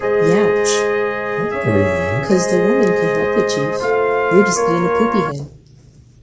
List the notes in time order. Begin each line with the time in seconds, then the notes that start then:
0.00 G#3 G#4 C5 D#5
1.50 C#4 C#5 E5
2.28 G#3 C5 D#5
3.79 A3 F4 F5
4.54 A#3 A#4 C#5